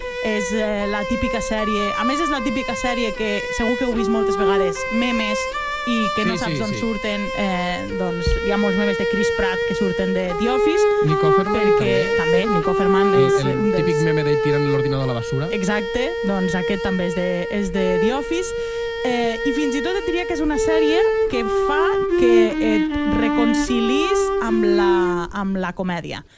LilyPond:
\new Staff \with { instrumentName = "viola" } { \time 4/4 \tempo 4 = 76 b'4 c''4 d''4 c''4 | b'4 g'4 c''4 d''4 | c''2 ais'2~ | ais'4 gis'4 g'8 gis'8 ais'8. gis'16 |
g'4 a'2 ais'4~ | ais'2~ ais'8 a'8 ais'4~ | ais'2 a'4 g'4 | f'8 dis'8 d'4 g'4 f'4 | }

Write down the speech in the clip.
és eh, la típica sèrie... A més, és la típica sèrie que segur que heu vist moltes vegades, memes, i que no Sí, saps sí, d'on sí. surten. Eh, doncs hi ha molts memes de Chris Pratt que surten de The Office. Nick Offerman perquè, també. també. Nick Offerman El, és el un dels... típic meme de tirant l'ordinador a la basura. Exacte, doncs aquest també és de, és de The Office. Eh, I fins i tot et diria que és una sèrie que fa que et reconcilis amb la, amb la comèdia.